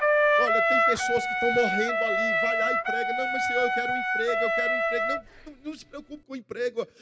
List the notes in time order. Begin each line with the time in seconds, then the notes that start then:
0.00 D5
0.46 E5
0.98 F#5
1.88 E5
2.84 F#5
4.27 E5